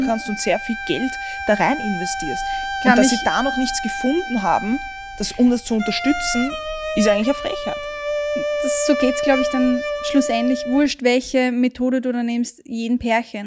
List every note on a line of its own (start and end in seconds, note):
0.00 5.78 G5
5.78 6.49 F5
6.49 7.21 D#5
7.23 10.84 D5